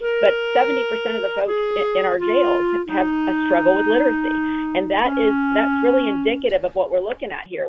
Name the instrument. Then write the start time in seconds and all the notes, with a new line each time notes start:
clarinet
0.00 A#4
1.45 G#4
2.18 F4
2.85 D#4
5.03 C#4